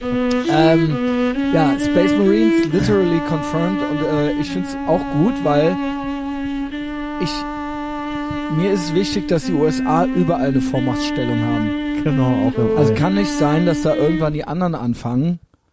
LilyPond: \new Staff \with { instrumentName = "viola" } { \time 4/4 \tempo 4 = 134 b4 e'4 b4 cis'4 | d'4 e'4 d'2~ | d'2 cis'2~ | cis'2. d'4~ |
d'1~ | d'4 c'2. | d'2. c'4 | a4 d'2 dis'4 | }